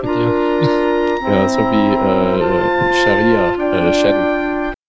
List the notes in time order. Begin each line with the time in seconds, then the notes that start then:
0.00 D4 F4 A#4 A#5
1.19 C4 E4 C5
2.39 F4 A5
3.56 D4 D5 G5